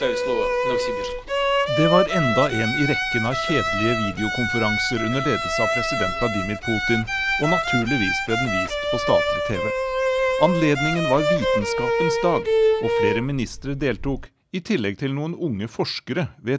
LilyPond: \new Staff \with { instrumentName = "violin" } { \time 4/4 \tempo 4 = 145 b'2. cis''4 | d''4 e''4 fis''2 | e''2 fis''2 | e''1 |
fis''4 g''4 e''8 f''8 g''4 | f''8 e''8 d''2 c''4~ | c''2 f''8 dis''8 d''8 c''8 | ais'2 a'4 ais'4 | }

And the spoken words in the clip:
Det var enda en i rekken av kjedelige videokonferanser under ledelse av president Vladimir Putin, og naturligvis ble den vist på statlig TV. Anledningen var vitenskapens dag, og flere ministre deltok, i tillegg til noen unge forskere ved